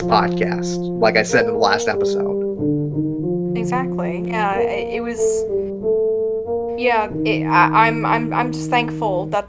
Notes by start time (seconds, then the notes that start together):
0.00 F3
1.29 A#3
1.93 G3
2.58 D3
2.93 D#3
3.21 F3
4.54 A#3
5.16 A3
5.48 G3
5.82 A3
6.45 A#3
7.10 D#3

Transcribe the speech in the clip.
podcast like i said in the last episode Exactly. Yeah, it, it was. Yeah, it, I, I'm I'm I'm just thankful that